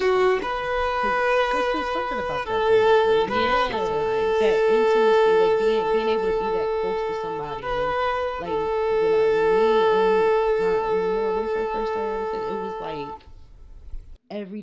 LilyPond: \new Staff \with { instrumentName = "violin" } { \time 4/4 \tempo 4 = 146 fis'4 b'2.~ | b'2 a'2 | b'4 a'2.~ | a'1~ |
a'2~ a'8 b'4.~ | b'8 a'2.~ a'8~ | a'1~ | a'1 | }